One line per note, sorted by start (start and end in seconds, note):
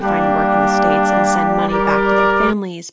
0.00 2.53 G3
0.00 1.70 A#3
0.00 1.70 D4
0.00 1.67 G4
1.67 2.53 G4
1.67 2.53 A#4
1.67 2.52 D5